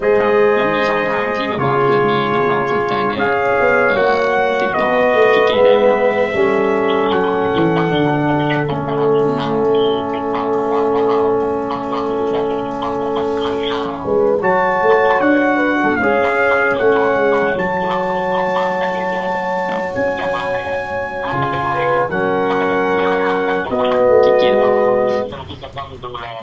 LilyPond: <<
  \new Staff \with { instrumentName = "trumpet" } { \time 4/4 \tempo 4 = 76 dis''2 cis''2 | f''4 fis''4 dis''4 e''4~ | e''4 fis''2 e''4~ | e''1~ |
e''2~ e''16 a''4 fis''8.~ | fis''16 f''4 fis''4 a''4.~ a''16~ | a''4~ a''16 gis''2~ gis''8. | fis''2 dis''2 | }
  \new Staff \with { instrumentName = "horn" } { \time 4/4 c''2 gis'2 | cis''2 b'2 | a'1~ | a'1~ |
a'4.~ a'16 b'8 cis''4. b'16 | a'16 cis''2.~ cis''8.~ | cis''2.~ cis''8 b'8 | ais'2 fis'2 | }
  \new Staff \with { instrumentName = "trombone" } { \time 4/4 gis'2 f'2 | gis'4 fis'2 b4 | cis'2 d'4 cis'4~ | cis'1~ |
cis'2~ cis'16 fis'4.~ fis'16~ | fis'16 gis'4 cis'4 fis'4.~ fis'16~ | fis'2. f'4 | cis'2 b2 | }
  \new Staff \with { instrumentName = "tuba" } { \time 4/4 gis2 cis2 | cis'8 b8 ais4 b8 a8 gis4 | g4 fis8 e8 d4 a4~ | a1~ |
a4.~ a16 gis8 fis8 a8 d'8.~ | d'16 cis'4 a8 gis8 fis4.~ fis16~ | fis4~ fis16 cis'4.~ cis'16 cis4 | fis2 b8 a8 gis4 | }
>>